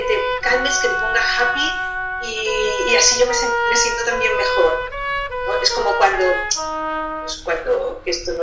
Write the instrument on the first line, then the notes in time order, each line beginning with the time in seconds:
oboe
0.00 B4
0.41 F#4
2.45 B4
3.27 A#4
4.09 B4
4.90 C#5
5.29 B4
5.69 A#4
6.12 G#4
6.55 D#4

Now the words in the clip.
te calmes, que te pongas happy y, y así yo me, me siento también mejor. ¿no? Es como cuando pues cuando, que esto no